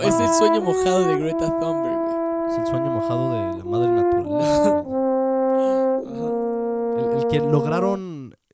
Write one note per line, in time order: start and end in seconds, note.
0.02 0.60 E4
0.60 1.21 F#4
1.21 3.63 E4
3.64 4.24 F4
4.24 4.83 D4
4.83 6.04 C4
6.05 8.01 A#3